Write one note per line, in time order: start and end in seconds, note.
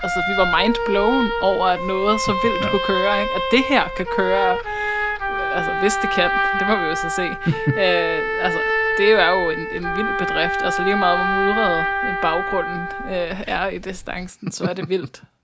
0.00 0.57 F5
0.57 1.73 A#4
1.75 4.05 C5
4.05 4.63 A#4
4.64 5.19 G#4
5.19 7.50 G4
7.51 9.81 A4
9.82 13.28 G4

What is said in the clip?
Altså, vi var mind blown over, at noget så vildt ja. kunne køre, ikke? At det her kan køre altså hvis det kan, det må vi jo så se. øh, altså, det er jo en, en vild bedrift. Altså lige meget hvor mudret baggrunden øh, er i distancen, så er det vildt.